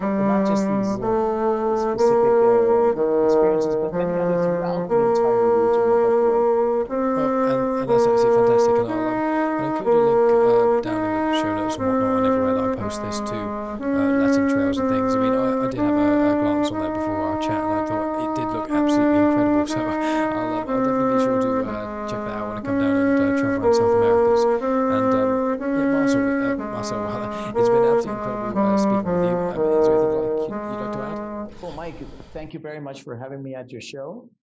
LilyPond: \new Staff \with { instrumentName = "bassoon" } { \time 4/4 \tempo 4 = 61 g4 a4 ais4 dis4 | f4 ais2 c'4 | ais4 dis'4 ais4 dis'4 | c'4 gis4 cis'4 c'4 |
d'4 dis'2 d'4 | dis'4 c'4 gis4 cis'4 | ais4 c'4 cis'4 gis4 | ais8 gis8 g8 f8 dis4 gis4 | }